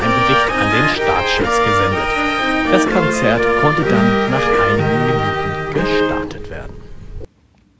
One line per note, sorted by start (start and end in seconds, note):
0.00 0.24 C4
0.00 0.49 A#4
0.00 0.47 D5
0.00 0.48 G5
0.24 0.48 A#3
0.47 0.72 C4
0.47 0.71 D#4
0.47 0.95 D#5
0.47 0.96 G#5
0.71 0.96 D4
0.71 0.95 F4
0.96 1.43 D#4
0.96 1.15 G4
0.96 1.18 A#4
0.96 1.42 G5
1.15 1.39 G#4
1.15 1.42 C5
1.42 1.91 A#3
1.42 2.39 A#4
1.42 1.92 D5
1.42 1.90 F5
1.90 2.15 D#4
1.90 2.64 D#5
1.90 2.86 G5
2.15 2.38 D4
2.38 2.62 C4
2.38 2.87 D#4
2.65 2.85 A#3
2.65 2.89 D5
2.85 3.33 A3
2.85 3.82 F4
2.85 3.35 C5
2.85 3.12 F5
3.12 3.36 D#5
3.35 3.83 A#3
3.35 5.75 A#4
3.35 3.84 D5
3.82 4.32 G3
3.82 4.29 G4
3.82 4.30 D#5
4.29 4.78 A#3
4.29 4.53 G#4
4.29 4.78 D5
4.57 4.78 F4
4.78 5.74 D#3
4.78 5.74 G4
4.78 5.74 D#5
5.75 6.24 G#3
5.75 6.24 D#4
5.75 6.24 G#4
5.75 6.25 C5